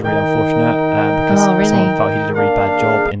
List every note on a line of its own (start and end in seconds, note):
0.00 2.35 D#3
0.00 2.34 D#4
0.00 2.73 A#4
0.00 2.34 G5
2.34 3.12 A#3
2.34 3.12 D4
2.34 3.12 F5
2.75 3.12 G#4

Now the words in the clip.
is really unfortunate uh, because Oh, really? someone felt he did a really bad job in